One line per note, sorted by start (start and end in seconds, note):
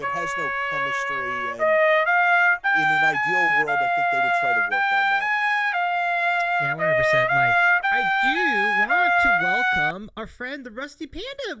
0.01 1.58 C#5
1.58 2.05 D#5
2.05 2.58 F5
2.63 3.13 G5
3.13 3.65 G#5
3.66 4.71 F5
4.71 5.21 G5
5.21 5.72 G#5
5.72 6.77 F5
6.78 7.28 D#5
7.28 7.80 F5
7.82 8.34 G5
8.34 8.86 G#5
8.88 9.39 F5
9.39 9.91 F#5